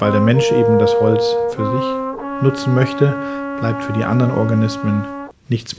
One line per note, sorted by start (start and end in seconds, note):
0.00 0.31 C4
0.31 1.55 A#3
1.55 2.17 C4
2.20 5.31 C#4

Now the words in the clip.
weil der Mensch eben das Holz für sich nutzen möchte, bleibt für die anderen Organismen nichts